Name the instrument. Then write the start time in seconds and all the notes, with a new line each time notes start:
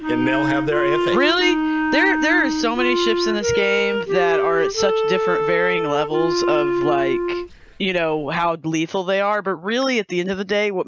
clarinet
0.00 D#4
0.68 F4
1.37 D#4
2.74 F4
3.39 A#4
4.06 G4
4.74 A4
6.10 F4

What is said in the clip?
And they'll have their F8. Really? There there are so many ships in this game that are at such different varying levels of like you know how lethal they are, but really at the end of the day what